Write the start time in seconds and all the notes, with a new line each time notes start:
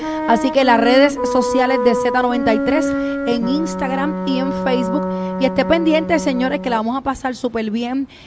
0.00 D#4
0.57 C#4
1.15 B3
2.27 C#4
3.40 F#3